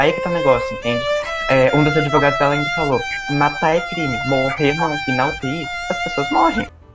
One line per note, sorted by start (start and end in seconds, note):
0.00 0.82 C5
0.82 1.23 D5
1.25 1.66 E5
1.67 2.08 F5
2.08 2.50 E5
2.50 2.91 F5
2.91 3.74 G5
3.75 4.56 F5
4.56 5.39 G5
5.42 6.67 F5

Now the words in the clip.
Aí que tá o negócio, entende? É, um dos advogados dela ainda falou: matar é crime, morrer não. E na UTI as pessoas morrem,